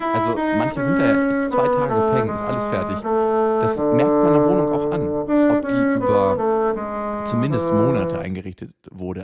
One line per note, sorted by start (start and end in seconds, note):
0.00 0.36 E4
0.36 0.73 D#4
0.75 1.50 C#4
1.50 1.88 B3
1.88 2.25 A3
2.26 3.01 G#3
3.03 3.75 A3
3.75 5.25 D3
5.27 5.62 D4
5.62 5.99 C#4
5.99 6.36 B3
6.36 6.74 A3
6.75 7.48 G#3
7.48 8.23 E3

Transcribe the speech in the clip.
Also manche sind da ja zwei Tage peng, ist alles fertig. Das merkt man der Wohnung auch an, ob die über zumindest Monate eingerichtet wurde.